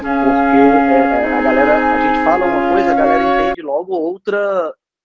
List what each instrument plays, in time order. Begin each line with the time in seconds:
0.00 clarinet C#4, bassoon C#4, oboe G#4, flute F5
1.18 bassoon C4, clarinet D#4, flute G#5
2.37 bassoon C#4, clarinet F4, flute F5
2.96 clarinet F#4, oboe C#5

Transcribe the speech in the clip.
Porque é, é, a galera, a gente fala uma coisa, a galera entende logo outra